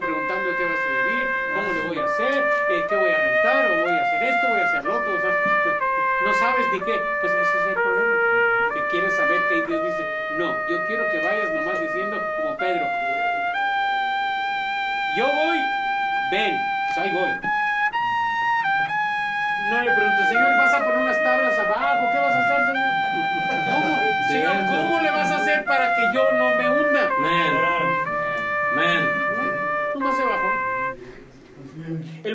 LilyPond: \new Staff \with { instrumentName = "trumpet" } { \time 4/4 \tempo 4 = 62 c''2 d''4 dis''4 | f''4 d''4 c''4 d''4 | ais'4 d''4 dis''2~ | dis''4 f''4 g''2~ |
g''2 gis''8 ais''8. g''16 gis''8~ | gis''8 g''8 f''8 dis''4 f''4 g''8~ | g''2~ g''8 f''8 dis''8 d''8 | c''4 d''2 c''4 | }